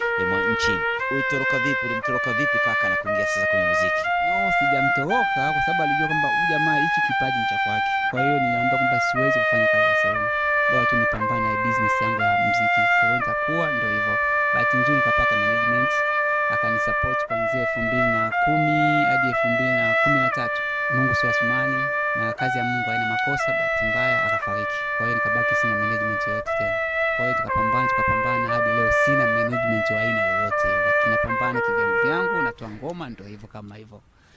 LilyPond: \new Staff \with { instrumentName = "trumpet" } { \time 4/4 \tempo 4 = 59 ais'4 c''4 d''4 dis''4 | f''4 g''4 gis''4 g''4 | f''4 dis''4 d''4 c''4 | f''4 d''2.~ |
d''4 e''4 f''4 e''4 | d''2 fis''4 e''4 | d''2 e''4 c''4 | d''4 e''4 d''8. c''16 ais'4 | }